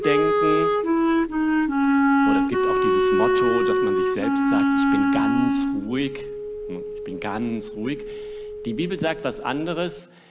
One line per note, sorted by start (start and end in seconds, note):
0.00 0.83 G#4
0.83 1.25 E4
1.28 1.67 D#4
1.67 2.50 C#4
2.50 4.17 F#4
4.18 5.84 C#4
5.84 9.99 G#4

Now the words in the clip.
denken. Oder es gibt auch dieses Motto, dass man sich selbst sagt, ich bin ganz ruhig. Ich bin ganz ruhig. Die Bibel sagt was anderes.